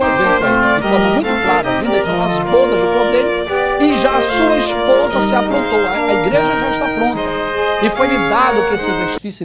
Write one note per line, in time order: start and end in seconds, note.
0.00 0.20 C4
0.00 0.20 D#4
0.00 0.40 G4
0.00 0.60 C5
0.20 0.40 A#3
0.20 0.41 D4
0.40 0.81 A3
0.40 0.81 C4
0.40 0.80 F4
0.61 0.81 D5
0.80 1.22 G3
0.80 1.22 G4
0.80 1.21 A#4
0.80 1.22 D#5
1.22 1.43 A3
1.22 1.41 C4
1.22 1.63 A4
1.22 1.63 F5
1.41 1.64 A#3
1.41 1.62 D4
1.62 2.05 C4
1.62 1.82 D#4
1.62 1.83 G4
1.62 1.83 D#5
1.83 2.05 G4
1.83 2.24 A#4
1.83 2.03 D5
2.03 2.45 F3
2.03 3.45 F4
2.03 2.44 D#5
2.27 2.44 A4
2.44 3.47 A#3
2.44 3.45 A#4
2.44 3.88 D5
3.45 3.87 B3
3.45 4.27 G4
3.45 3.85 D5
3.87 4.08 C4
3.87 4.68 C5
3.87 4.28 D#5
4.10 4.29 A#3
4.28 4.70 A3
4.28 5.10 F4
4.28 4.49 F5
4.49 4.66 D#5
4.66 4.89 A#3
4.66 5.50 A#4
4.66 5.07 D5
4.89 5.09 G#3
5.10 5.50 G3
5.10 5.92 D#4
5.10 5.51 D#5
5.50 5.92 G#3
5.50 5.91 C5
5.50 6.32 F5
5.91 6.31 A#3
5.91 6.33 D4
5.91 7.13 A#4
6.31 7.13 D#3
6.31 7.53 D#4
6.31 7.14 G5
7.13 7.95 G#3
7.13 7.95 C5
7.13 7.94 D#5
7.53 8.34 G#4
7.94 8.37 C#4
7.94 8.77 C#5
7.94 8.35 F5
8.36 8.75 A#3
8.36 8.77 A#4
8.36 9.18 F#5
8.75 9.16 G#3
8.75 9.18 D#4
8.75 9.18 C5